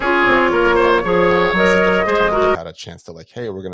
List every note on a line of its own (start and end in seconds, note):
0.00 0.25 C#4
0.00 1.03 F4
0.00 0.50 G#4
0.00 1.52 C#5
0.26 0.51 C4
0.52 1.03 A#3
0.52 0.75 A#4
0.75 1.01 C5
1.03 1.52 F3
1.03 1.55 G#4
1.03 2.06 C#5
1.52 2.03 F#3
1.52 2.04 A#4
1.52 2.55 D#5
2.04 2.55 G#3
2.04 2.30 G#4
2.04 2.31 C5
2.31 2.55 F#4
2.31 2.55 A#4